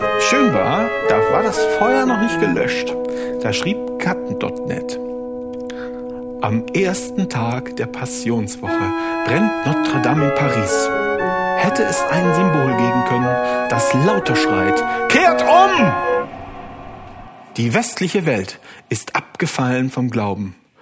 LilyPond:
<<
  \new Staff \with { instrumentName = "trumpet" } { \time 4/4 \tempo 4 = 118 dis''4 e''2 fis''4 | gis''4 fis''2.~ | fis''1~ | fis''1~ |
fis''4 gis''2. | e''4 fis''4 a''4 gis''4~ | gis''4 ais''4 gis''2 | fis''2 gis''2 | }
  \new Staff \with { instrumentName = "horn" } { \time 4/4 c''4 cis''2 b'4~ | b'1~ | b'1~ | b'1~ |
b'1 | cis''1~ | cis''2 dis''4 cis''8 b'8 | ais'2 dis''4 cis''8 b'8 | }
  \new Staff \with { instrumentName = "trombone" } { \time 4/4 gis'2 a'4 dis'4 | e'4 dis'2.~ | dis'1~ | dis'1~ |
dis'4 e'2~ e'8 fis'8 | gis'4 cis'4 fis'4. f'16 dis'16 | f'4 fis'2 f'4 | fis'2. f'4 | }
  \new Staff \with { instrumentName = "tuba" } { \time 4/4 gis4 cis'4 a8 b8 a8 gis8 | fis8 e8 b2.~ | b1~ | b1~ |
b4 e'2 dis'4 | cis'8 b8 a8 gis8 fis4 cis'4 | ais4 fis4 b4 cis'4 | dis'4 ais4 b4 cis'4 | }
>>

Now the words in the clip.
Schön war, da war das Feuer noch nicht gelöscht. Da schrieb Katten.net. Am ersten Tag der Passionswoche brennt Notre Dame in Paris. Hätte es ein Symbol geben können, das lauter schreit, kehrt um! Die westliche Welt ist abgefallen vom Glauben.